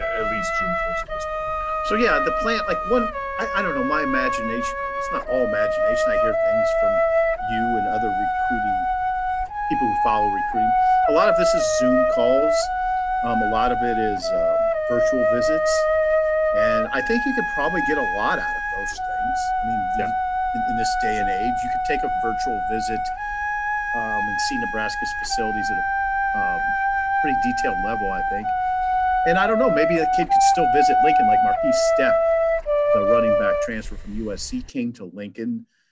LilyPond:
\new Staff \with { instrumentName = "flute" } { \time 4/4 \tempo 4 = 57 e''4 dis''2 cis''4~ | cis''4 dis''4 e''4 fis''4~ | fis''4 gis''4 fis''8 e''8 dis''8 e''8 | fis''4. e''8 dis''2 |
gis''2 fis''2~ | fis''2 gis''2 | g''2. fis''4 | e''8 fis''16 g''16 fis''4 e''4 d''4 | }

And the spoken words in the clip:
at least June 1st at this point. So, yeah, the plan, like one, I, I don't know, my imagination, it's not all imagination. I hear things from you and other recruiting people who follow recruiting. A lot of this is Zoom calls. Um, a lot of it is um, virtual visits. And I think you could probably get a lot out of those things. I mean, yeah. in, in, this day and age, you could take a virtual visit um, and see Nebraska's facilities at a um, pretty detailed level, I think. And I don't know, maybe a kid could still visit Lincoln, like Markese Stepp, the running back transfer from USC, came to Lincoln